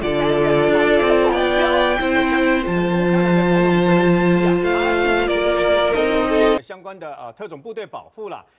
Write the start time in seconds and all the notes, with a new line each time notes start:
0.00 D3 F4 A4 D5
0.67 D4
1.00 C4
1.31 B3 D5 G5
1.99 C4 E4 C5
2.63 F3 F4 A5
4.62 A3 F5
5.27 A#3 A#4 D5
5.93 C4 D#4 D#5
6.29 A4